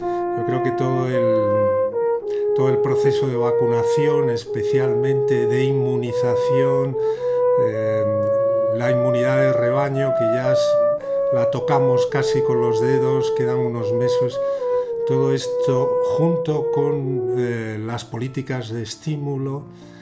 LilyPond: \new Staff \with { instrumentName = "horn" } { \time 4/4 \tempo 4 = 109 f'2 c''4. ais'8 | gis'2 ais'2 | gis'2. b'4~ | b'8 a'8 b'4 cis''2 |
d''2 e''4 d''4 | cis''4 b'4 a'2~ | a'4 b'4 cis''8 b'8 ais'4 | b'2 ais'4 fis'4 | }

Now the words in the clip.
Yo creo que todo el, todo el proceso de vacunación, especialmente de inmunización, eh, la inmunidad de rebaño, que ya la tocamos casi con los dedos, quedan unos meses, todo esto junto con eh, las políticas de estímulo,